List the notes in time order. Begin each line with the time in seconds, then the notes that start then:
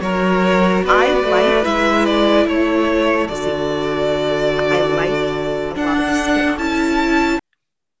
0.00 F#3 F#4 A#4 C#5
0.83 B3 B4 D5
1.23 A3
1.63 G#3 E4 E5
2.05 D5
2.46 A3 A4 C#5
3.27 D3 F#4 D5
5.74 D4 F#5
6.57 C#4 E4 A5